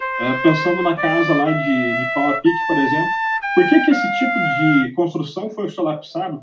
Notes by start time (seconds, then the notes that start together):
0.00 C5
0.96 D5
1.45 E5
2.45 A5
3.41 G5
3.90 F5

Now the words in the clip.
É, pensando na casa lá de, de pau a pique, por exemplo, por que, que esse tipo de construção foi solapsado?